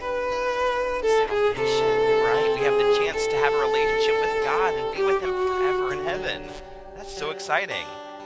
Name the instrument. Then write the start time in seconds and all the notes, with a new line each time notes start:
violin
0.00 B4
1.02 A4
1.29 G#4
1.57 A4
2.57 G#4
3.12 A4
4.97 G4
5.22 F#4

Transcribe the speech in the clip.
Salvation, you're right. We have the chance to have a relationship with God and be with Him forever in heaven. That's so exciting.